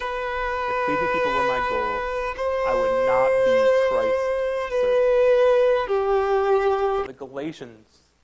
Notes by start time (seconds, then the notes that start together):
0.00 B4
2.36 C5
4.70 B4
5.87 G4